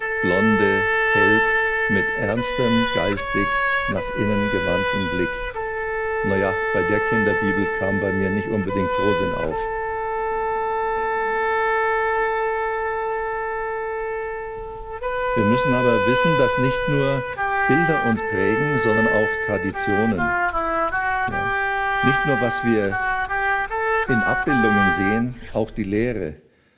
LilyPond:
\new Staff \with { instrumentName = "oboe" } { \time 4/4 \tempo 4 = 76 a'2. b'4 | cis''4 b'2 a'4~ | a'2. b'4 | a'1~ |
a'2. b'4~ | b'2 g'4 a'4~ | a'4 g'8 f'8 e'8 fis'8 g'4~ | g'4 fis'8 g'8 a'8 fis'8 g'4 | }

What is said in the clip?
blonde Held mit ernstem, geistig nach innen gewandtem Blick naja, bei der Kinderbibel kam bei mir nicht unbedingt Frohsinn auf. Wir müssen aber wissen, dass nicht nur Bilder uns prägen, sondern auch Traditionen. Ja. Nicht nur, was wir in Abbildungen sehen, auch die Lehre,